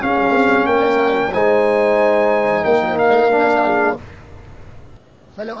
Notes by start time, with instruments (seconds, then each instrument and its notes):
0.00 trombone C#4, tuba C#4, horn G#4, trumpet F5
0.32 tuba C4
0.65 tuba A#3, horn A#4, trumpet G5
1.33 tuba G#3, trombone D#4, horn C5, trumpet G#5
2.64 tuba A#3, horn A#4, trumpet G5
2.98 trumpet F5
3.30 trombone D4
3.64 horn G#4